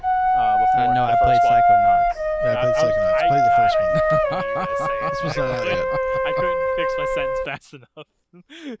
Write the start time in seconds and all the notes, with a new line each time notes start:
0.00 F#5
1.06 F5
2.15 D#5
3.20 F5
3.71 D#5
4.24 C#5
5.34 C5